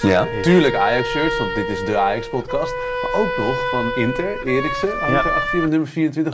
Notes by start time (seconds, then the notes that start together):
0.00 A#4
2.47 B4
4.46 C#5
4.86 D5